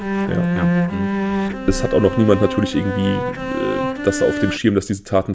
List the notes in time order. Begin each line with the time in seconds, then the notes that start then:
0.00 G3
0.28 F3
0.89 G3
1.52 C4
2.72 B3
3.35 C4
3.96 D4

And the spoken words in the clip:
Ja. ja. Hm. Es hat auch noch niemand natürlich irgendwie äh, das auf dem Schirm, dass diese Taten